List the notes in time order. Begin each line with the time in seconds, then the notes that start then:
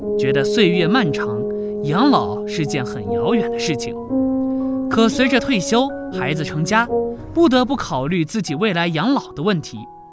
0.00 G#3
3.06 A#3
4.09 C4
5.12 C#4
6.12 F#3
6.88 A#3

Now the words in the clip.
觉得岁月漫长，养老是件很遥远的事情，可随着退休、孩子成家，不得不考虑自己未来养老的问题。